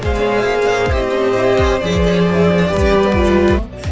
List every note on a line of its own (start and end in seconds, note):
0.00 0.44 G#3
0.00 0.91 G#4
0.00 2.70 C5
0.00 0.94 F5
0.44 0.89 A#3
0.91 1.81 C4
0.91 1.80 G4
0.91 1.79 D#5
1.79 2.71 F3
1.79 2.67 G#4
1.79 3.58 D5
2.67 3.59 G3
2.67 3.12 G4
2.67 3.59 B4
3.14 3.59 F4